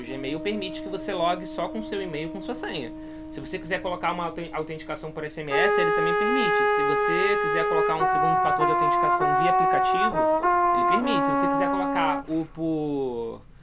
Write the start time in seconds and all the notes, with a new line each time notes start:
0.00 D#4
5.50 G#4
7.99 F#4
8.59 F4
9.20 F#4
10.12 D#4
10.42 F4
11.02 C#4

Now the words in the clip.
O Gmail permite que você logue só com seu e-mail com sua senha. Se você quiser colocar uma autenticação por SMS, ele também permite. Se você quiser colocar um segundo fator de autenticação via aplicativo, ele permite. Se você quiser colocar o por